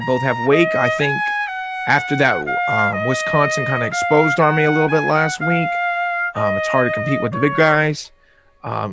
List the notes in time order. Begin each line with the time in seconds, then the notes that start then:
0.00 A#5
0.52 D#5
0.98 G#5
1.47 F#5
2.46 F5
2.92 D#5
3.90 F5
4.40 F#5
4.88 G#5
5.14 F#5
5.40 F5
6.34 D#5
7.31 C#5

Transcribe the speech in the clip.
both have Wake. I think after that, um, Wisconsin kind of exposed Army a little bit last week. Um, it's hard to compete with the big guys. Um,